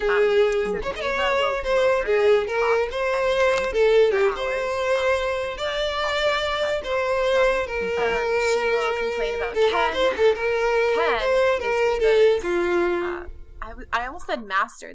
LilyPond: \new Staff \with { instrumentName = "violin" } { \time 4/4 \tempo 4 = 145 gis'2 cis''16 dis''16 cis''4. | c''4 gis'4 ais'4 c''4~ | c''4 a'4 g'8 c''4.~ | c''4. d''2~ d''8~ |
d''8 c''2 ais'4.~ | ais'2. a'8 ais'8 | c''8 a'8 ais'2 c''4 | ais'4 a'4 f'2 | }